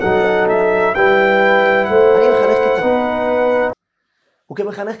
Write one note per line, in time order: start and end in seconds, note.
0.00 0.95 F#3
0.00 0.95 D#4
0.00 0.94 A4
0.00 0.47 F#5
0.48 0.94 E5
0.94 1.88 G3
0.94 2.81 E4
0.94 1.89 B4
0.94 1.84 G5
1.84 2.82 A3
1.84 2.79 C5
1.84 3.72 F#5
2.79 3.73 B3
2.79 3.73 D#4
2.79 3.73 B4